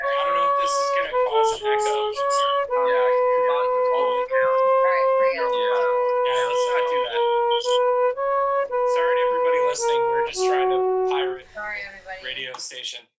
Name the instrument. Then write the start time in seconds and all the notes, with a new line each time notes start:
saxophone
0.00 C#5
1.10 B4
1.29 A4
1.60 G#4
2.13 C#5
2.67 B4
4.29 C5
5.35 B4
7.09 A#4
7.62 B4
8.13 C#5
8.69 B4
9.77 A#4
10.33 F#4